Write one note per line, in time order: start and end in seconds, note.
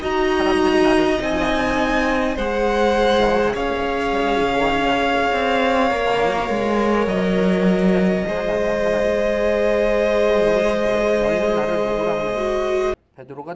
0.00 1.19 D#4
0.00 1.17 F#4
0.00 2.35 D#5
0.00 1.21 A#5
1.17 2.36 C4
1.17 2.35 D#4
1.17 2.37 G#5
2.35 3.54 G#3
2.35 5.90 G#4
2.35 3.52 C5
2.35 3.54 F#5
3.53 5.31 C#4
3.53 8.24 C#5
3.53 7.07 F5
5.32 5.90 C4
5.90 6.49 A#3
5.90 8.25 A#4
6.49 7.06 G#3
7.06 8.24 F#3
7.06 12.94 D#5
8.27 12.94 G#3
8.27 12.36 G#4
8.27 12.94 C5
12.36 12.94 F#4